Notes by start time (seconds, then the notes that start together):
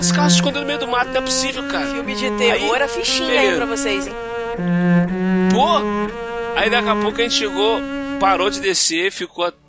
0.00 F3
0.50 A#3
1.03 C4
1.55 C#4
2.05 G#3
2.56 A#3
3.06 C4
3.56 C#4
4.07 A#3
4.57 F3
5.09 F#3
5.60 G#3
6.09 A#3
6.63 G#3
7.10 C#4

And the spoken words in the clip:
Esse carro se escondeu no meio do mato, não é possível, cara. Filme de terror, Aí, a fichinha aí beleza. pra vocês, hein? Pô! Aí daqui a pouco a gente chegou, parou de descer, ficou